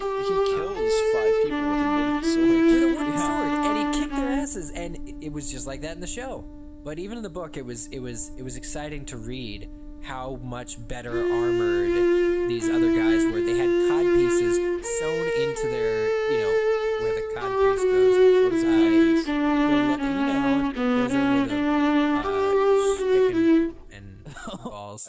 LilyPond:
\new Staff \with { instrumentName = "viola" } { \time 4/4 \tempo 4 = 81 g'4 a'4 d'4 e'4 | d'4. cis'8 d'2~ | d'1~ | d'2. f'4~ |
f'4 e'4 f'2 | ais'4 a'2~ a'8 g'8 | fis'4 e'4 d'4 cis'4 | b8 cis'8 d'4 g'4 fis'8 e'8 | }